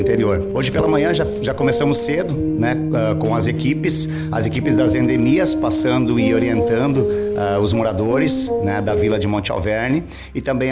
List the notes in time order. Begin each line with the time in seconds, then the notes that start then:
0.00 G3
0.75 G#3
1.58 A#3
2.30 D#3
4.61 D#4
6.17 C4
6.55 A#3
6.92 G#3
7.70 C#4
8.09 C4
8.47 A#3
8.87 G#3